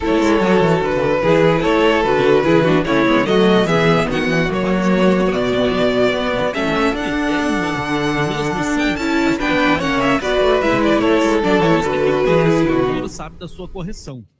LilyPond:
<<
  \new Staff \with { instrumentName = "violin" } { \time 4/4 \tempo 4 = 147 cis''2 b'2 | cis''4 b'2 cis''4 | dis''4 e''4 fis''4 cis''4~ | cis''4 d''2. |
e''4 fis''2.~ | fis''4. g''8 a''4 g''4 | fis''8 e''8 d''4 e''8 d''8 cis''4 | d''8 cis''8 b'2. | }
  \new Staff \with { instrumentName = "violin" } { \time 4/4 a'2. gis'4 | a'2 gis'8 fis'8 e'4 | fis'4 gis'4 fis'2~ | fis'1 |
a'1~ | a'2. b'4 | cis''4 b'2 a'4~ | a'2 gis'4 fis'4 | }
  \new Staff \with { instrumentName = "viola" } { \time 4/4 e'4 fis'2 e'4~ | e'4 fis'4 e'8 d'8 cis'8 b8 | a4 b2 ais4~ | ais4 b2. |
cis'4 d'2.~ | d'2 e'4 d'4 | cis'4 fis'4 e'2 | d'8 e'8 fis'4. e'4 dis'8 | }
  \new Staff \with { instrumentName = "cello" } { \time 4/4 a8 gis8 fis8 e8 d4 e4 | a4 d4 e4 a8 gis8 | fis4 e4 dis8 e8 fis4~ | fis4 b,2 b4 |
a4 d'2 d4~ | d4 d'4 cis'4 b4 | ais4 b8 a8 gis4 a8 gis8 | fis8 e8 d4 e4 b,4 | }
>>